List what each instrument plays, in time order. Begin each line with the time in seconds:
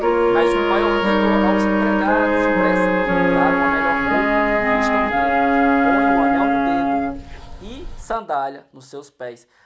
0.00 bassoon A#3, clarinet F4, oboe A#4, flute C#5
0.53 bassoon G#3
1.01 bassoon G3, clarinet D#4
2.05 bassoon G#3, oboe G#4, flute C5
2.54 bassoon F#3
3.05 bassoon F3, clarinet C#4, flute C#5
3.60 bassoon C#3
4.08 bassoon G#3, flute D#5
4.59 clarinet C4
5.10 bassoon C#3, clarinet C#4, flute F5